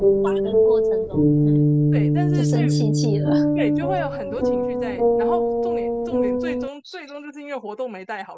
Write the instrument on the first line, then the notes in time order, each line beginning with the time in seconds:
tuba
0.00 G3
0.50 A3
1.14 D3
3.24 D4
3.79 C#4
4.39 B3
4.97 A#3
6.11 B3